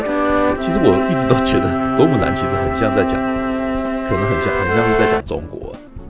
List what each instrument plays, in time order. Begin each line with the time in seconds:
0.00 cello B3, clarinet D4, trumpet G4, flute D5
0.55 cello C4, clarinet C4, flute E5
1.66 cello C3
2.72 cello C4
4.10 clarinet G4, trumpet C5
4.42 cello B3
4.65 cello A3, clarinet A4, flute F#5